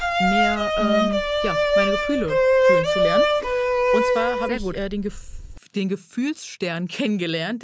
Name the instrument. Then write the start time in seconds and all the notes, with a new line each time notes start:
violin
0.00 F5
0.56 D#5
1.11 D5
2.29 C5
2.83 D5
3.43 B4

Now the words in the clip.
mehr mhm. ähm, ja, meine Gefühle fühlen zu lernen. Und zwar habe ich äh, den Gefühl den Gefühlsstern kennengelernt.